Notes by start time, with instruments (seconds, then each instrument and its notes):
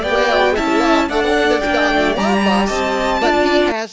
0.00 cello B3, viola G4, violin D5 G5
0.29 viola F#4
0.55 cello C#4, viola E4, violin E5 A5
1.08 cello D4, viola A4, violin D5 F#5
1.60 cello A#3, viola D4, violin G5
1.90 cello A3
2.16 cello G3, viola G4, violin A#5
2.66 cello C4, violin D#5 A5
3.22 cello D4, viola F4, violin D5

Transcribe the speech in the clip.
well with love. Not only does God love us, but He has